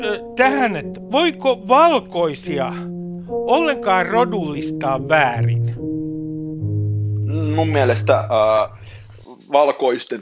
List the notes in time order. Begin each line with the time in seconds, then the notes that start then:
0.00 A#3
0.41 G#3
0.81 F#3
2.45 F3
3.28 A#3
4.09 F3
4.53 D#3
4.97 C#3
5.34 A#2
5.78 D#3
6.60 G#2